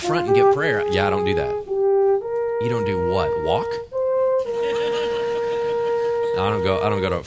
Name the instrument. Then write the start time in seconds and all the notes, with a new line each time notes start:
horn
0.02 F4
0.27 G4
0.53 G#4
1.67 G4
2.21 A#4
3.91 C5
4.45 A#4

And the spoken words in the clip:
front and get prayer. Yeah, I don't do that. You don't do what? Walk? I don't go I don't go to up